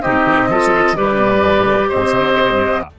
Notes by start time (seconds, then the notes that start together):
0.00 C4 D#4 G4 D#5
0.49 F4 A4
0.95 G3 G4 B4 D5
1.88 C4 C5 D#5